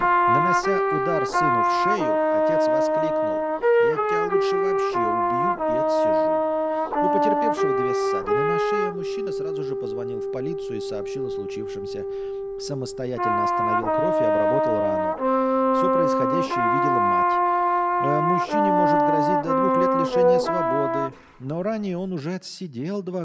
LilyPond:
\new Staff \with { instrumentName = "trombone" } { \time 4/4 \tempo 4 = 91 f'4 g'4 f'4 dis'4~ | dis'4. ais'8 gis'8 g'4 f'8~ | f'8 dis'2 d'4 g'8~ | g'8 gis'4 g'2~ g'8~ |
g'1 | f'4 dis'2 c'4~ | c'4 f'2. | d'4. c'4 b8 e'4 | }